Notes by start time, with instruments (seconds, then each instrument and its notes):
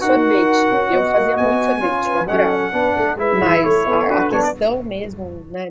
0.00 tuba D#4, trombone F#4, horn A#4, trumpet F#5
0.71 tuba C#4
0.89 tuba B3, horn D#5
1.15 tuba A#3
1.36 tuba B3, trumpet G#5
1.80 tuba C#4, trombone F4, horn C#5
2.05 horn B4
2.27 tuba F#3, trombone C#4, horn A4, trumpet F#5
2.72 tuba B3, trombone D4, horn B4
2.96 tuba A3, horn A4
3.16 tuba G#3, trombone E4, horn B4, trumpet E5
3.37 tuba E3, horn G#4
3.61 tuba A3, horn A4, trumpet C#5
3.86 tuba B3
4.06 tuba D4, trombone F#4, trumpet B4
4.31 tuba B3, trombone D4, trumpet C#5
4.43 trumpet D5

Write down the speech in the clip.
sorvete. Eu fazia muito sorvete, eu adorava. Mas a, a questão mesmo né,